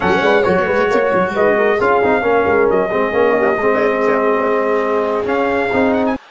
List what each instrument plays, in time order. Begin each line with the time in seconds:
0.00 tuba F#3, trombone C#4, horn A4, trumpet F#5
0.21 tuba G#3, horn B4
0.43 tuba F#3, trombone F#4, trumpet C#5, horn C#5
0.66 tuba G#3, horn B4
0.90 tuba A#3, horn C#5
1.13 tuba F#3
1.33 tuba G#3, horn B4, trumpet D#5
1.57 horn A#4
1.78 tuba C#4, trombone F4, horn G#4, trumpet F5
2.02 tuba C4, trombone D#4
2.21 tuba A#3, trombone C#4, horn A#4
2.46 tuba G#3
2.70 tuba F#3, trumpet D#5
2.89 tuba G#3, trombone C4, horn G#4
3.12 tuba A#3, trombone C#4
3.37 horn G4
3.56 tuba G#3, trombone C4, horn G#4
5.24 trombone C#4, tuba C#4, trumpet F5
5.72 tuba C4, trombone D#4
5.93 trumpet F#5
6.06 trumpet G#5